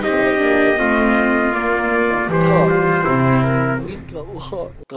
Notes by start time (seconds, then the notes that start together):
0.00 C4 D#4 G4 D#5
0.37 A#3 D4
0.77 A3 C4 F4
1.52 A#3 D5
2.28 E3 G3 G4 C5
2.69 F4
3.04 C3 C4 E4
3.43 A#4